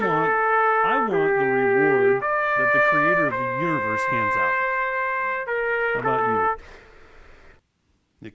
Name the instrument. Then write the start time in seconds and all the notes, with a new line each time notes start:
trumpet
0.00 A4
1.12 G4
2.21 D5
3.31 C5
5.46 A#4
6.03 A4